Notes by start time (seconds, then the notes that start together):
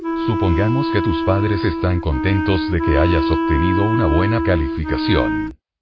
0.00 E4
2.08 D#4
2.76 E4
4.80 D#4